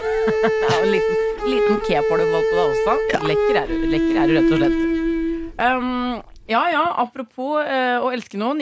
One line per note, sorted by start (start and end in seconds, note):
0.00 1.36 A4
1.38 1.80 G#4
1.80 3.17 A4
3.18 3.64 G#4
3.67 5.49 E4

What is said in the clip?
Ja, en liten, liten cape har du fått på deg også. Lekker, er du, lekker er du, rett og slett. Um, ja ja, apropos uh, å elske noen.